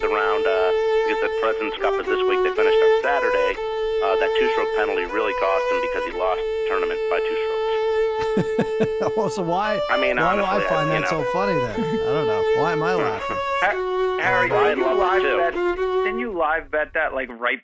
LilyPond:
\new Staff \with { instrumentName = "violin" } { \time 4/4 \tempo 4 = 118 a'2.~ a'8 g'8 | fis'4 a'4 b'4 a'4~ | a'2 b'2 | a'1~ |
a'2. d''4 | cis''2 b'4 a'4~ | a'2 cis''4 fis'4 | b'8 gis'8 fis'4. f'8 fis'4 | }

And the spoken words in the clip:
the round, uh, because the President's Cup is this week, they finished on Saturday. Uh, that two-stroke penalty really cost him because he lost the tournament by two strokes. well, so why? I mean, why do I find you that so funny then? I don't know. Why am I laughing? Harry, Well, I'd you love to live too. bet? Didn't you live bet that like right